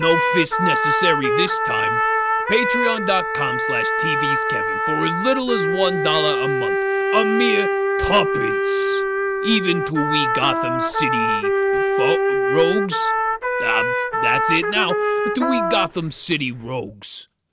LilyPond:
\new Staff \with { instrumentName = "trumpet" } { \time 4/4 \tempo 4 = 121 b'4 a'4. gis'8 a'4~ | a'4 b'4 a'2~ | a'2. g'4~ | g'1~ |
g'1 | a'4 e'4 a'4 g'4~ | g'2 a'4 b'4~ | b'8 a'4 gis'16 fis'16 gis'4 e'4 | }